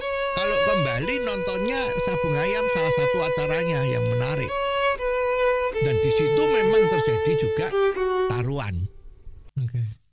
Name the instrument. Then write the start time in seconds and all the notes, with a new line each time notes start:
violin
0.00 C#5
1.01 B4
4.48 C#5
4.98 B4
5.73 A4
7.70 G4
7.95 F#4